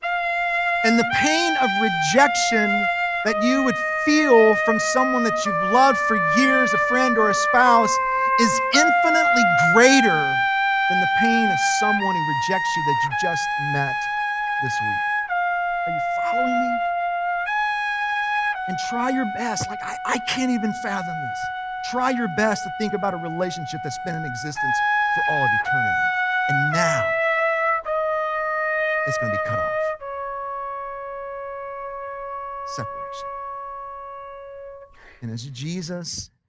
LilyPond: \new Staff \with { instrumentName = "trumpet" } { \time 4/4 \tempo 4 = 55 f''4 g''4 f''4 dis''4~ | dis''4 d''2 c''4 | f''4 g''2 ais''4 | gis''2 f''2 |
gis''4 fis''2.~ | fis''2~ fis''8 gis''4 fis''8~ | fis''8 e''4 dis''2 cis''8~ | cis''1 | }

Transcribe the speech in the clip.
And the pain of rejection that you would feel from someone that you've loved for years, a friend or a spouse, is infinitely greater than the pain of someone who rejects you that you just met this week. Are you following me? And try your best. Like, I, I can't even fathom this. Try your best to think about a relationship that's been in existence for all of eternity. And now it's going to be cut off. Separation. And as Jesus